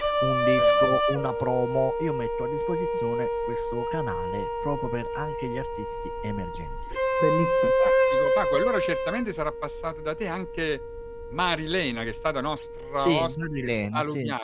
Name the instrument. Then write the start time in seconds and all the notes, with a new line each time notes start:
violin
0.00 D5
1.15 A#4
6.94 C5
9.25 A#4